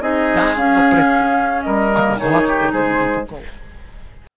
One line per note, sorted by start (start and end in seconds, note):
0.00 0.54 C4
0.00 0.54 D#4
0.00 1.64 G#4
0.00 0.55 D#5
0.56 1.64 C#4
0.56 1.91 C#4
0.56 1.62 F5
1.62 2.19 G3
1.62 2.19 A#4
1.62 2.16 D#5
1.92 2.16 A#3
2.16 2.72 D#3
2.16 3.24 D#4
2.16 2.48 G#4
2.16 2.72 C#5
2.48 2.72 G4
2.72 3.26 G#3
2.72 3.26 G#4
2.72 3.27 C5